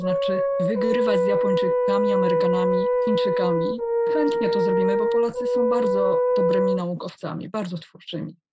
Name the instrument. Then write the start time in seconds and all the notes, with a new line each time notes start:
horn
0.00 C#5
0.75 B4
3.78 A#4
5.33 B4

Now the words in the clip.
znaczy wygrywać z Japończykami, Amerykanami, Chińczykami. Chętnie to zrobimy, bo Polacy są bardzo dobrymi naukowcami, bardzo twórczymi.